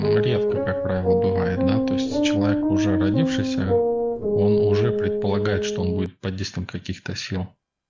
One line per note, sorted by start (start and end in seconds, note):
0.01 0.54 G#3
0.54 1.03 C#4
1.03 1.56 A#3
1.56 2.09 C4
2.11 2.61 D4
2.61 3.13 D#4
3.13 3.66 C4
3.67 4.20 A#3
4.22 6.06 G#3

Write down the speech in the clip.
редко, как правило, бывает, да, то есть человек уже родившийся, он уже предполагает, что он будет под действием каких-то сил,